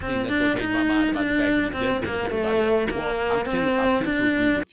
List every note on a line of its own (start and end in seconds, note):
0.01 0.28 C4
0.28 0.57 D4
0.59 1.14 D#4
1.14 1.72 D4
1.73 2.01 C4
2.05 2.30 A#3
2.30 2.87 A3
2.90 3.45 A#3
3.45 4.03 C4
4.05 4.62 D4